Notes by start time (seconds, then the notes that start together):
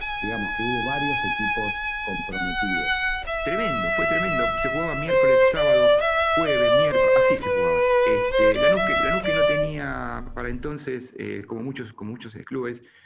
0.00 G#5
2.32 F#5
3.26 E5
5.07 C5
5.55 D5
6.01 E5
6.45 D5
6.91 C5
7.41 B4
8.31 C5
8.54 D5
8.76 E5
9.23 D5